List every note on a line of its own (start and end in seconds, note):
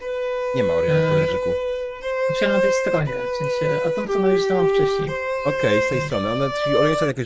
0.00 2.01 B4
2.01 3.03 C5
3.05 4.06 B4
4.06 5.08 G4
5.08 6.09 C5
6.11 7.10 D5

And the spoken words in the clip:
Nie ma Oriona w E, podręczniku. Znaczy ja na tej stronie, w sensie, a tą stronę już znałam wcześniej. Okej, z tej strony. One, czyli są jakieś